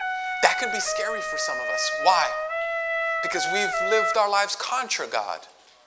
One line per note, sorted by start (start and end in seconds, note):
0.00 0.83 F#5
0.84 2.48 D#5
2.48 3.32 E5
3.33 3.73 F#5
3.73 4.14 E5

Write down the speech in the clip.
That could be scary for some of us. Why? Because we've lived our lives contra God.